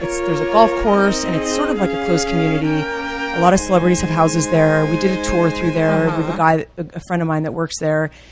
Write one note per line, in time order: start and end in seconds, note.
0.00 0.88 A#3
0.00 0.89 F4
0.00 1.33 A#4
0.00 0.85 C#5
0.85 1.76 C4
0.85 1.77 D#4
0.85 1.74 D#5
1.33 2.62 G#4
1.76 2.64 C#4
1.76 3.53 C#4
1.76 2.63 F5
2.62 3.53 A#3
2.62 3.50 A#4
2.62 3.51 G5
3.50 6.38 G#3
3.50 6.38 D#4
3.50 6.37 C5
3.50 6.38 G#5